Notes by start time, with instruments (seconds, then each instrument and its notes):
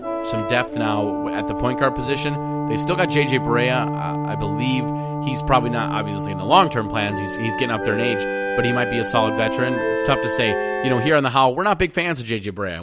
0.00 tuba C#4, saxophone E4, clarinet A4 E5
0.68 tuba D4, saxophone D4, clarinet F#5
2.03 tuba D3
6.41 tuba D4
7.06 tuba F#3, clarinet A5
7.74 tuba G3, clarinet B4 G5
9.11 tuba C4, saxophone E4, clarinet C5
9.75 tuba A3, clarinet A5
10.42 tuba G#3, saxophone F#4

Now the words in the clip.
some depth now at the point guard position. They've still got JJ Barea. Uh, I believe he's probably not obviously in the long term plans. He's he's getting up there in age, but he might be a solid veteran. It's tough to say. You know, here on the Howl we're not big fans of JJ Barea.